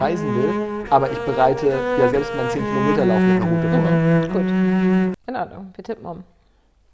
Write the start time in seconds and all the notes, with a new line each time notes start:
0.00 G#3
0.86 A#3
1.71 B3
2.16 A#3
2.57 G#3
2.99 F#3
3.43 E3
4.28 F#3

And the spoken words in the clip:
reisen will, aber ich bereite ja selbst meinen 10-Kilometer-Lauf mit einer Route vor. Mhm. Gut. In Ordnung, wir tippen um.